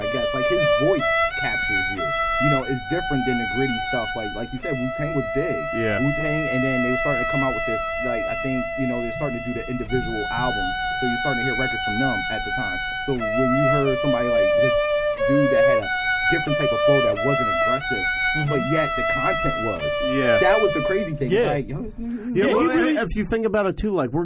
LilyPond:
\new Staff \with { instrumentName = "violin" } { \time 4/4 \tempo 4 = 91 d''4. e''8 fis''4 e''4 | fis''2. e''4~ | e''1~ | e''2. fis''4~ |
fis''1 | e''4 d''2 cis''4 | fis''4 d''4 e''4 fis''4 | e''2 d''2 | }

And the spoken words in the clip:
I guess like his voice captures you. You know, it's different than the gritty stuff. Like like you said, Wu Tang was big. Yeah. Wu Tang, and then they were starting to come out with this. Like I think you know they're starting to do the individual albums, so you're starting to hear records from them at the time. So when you heard somebody like this dude that had a different type of flow that wasn't aggressive, mm-hmm. but yet the content was. Yeah. that was the crazy thing. Yeah. Like, yo, this Yeah, Yeah, well, really- if you think about it too, like we're